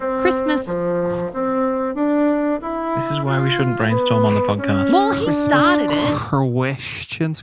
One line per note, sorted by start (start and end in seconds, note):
0.00 0.64 C4
0.66 1.31 F3
1.33 1.94 C4
1.94 2.60 D4
2.61 3.25 E4
3.25 3.88 F4
3.88 4.54 B3
4.57 5.23 C#4
5.23 6.18 D4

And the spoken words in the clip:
Christmas. This is why we shouldn't brainstorm on the podcast. Well, he Christmas started it. Questions.